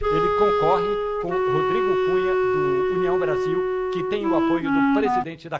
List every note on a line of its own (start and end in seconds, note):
0.01 1.27 G#4
1.27 4.21 F#4
4.21 4.62 E4
4.62 5.02 C#4
5.02 5.23 B3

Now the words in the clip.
Ele concorre com Rodrigo Cunha, do União Brasil, que tem o apoio do presidente da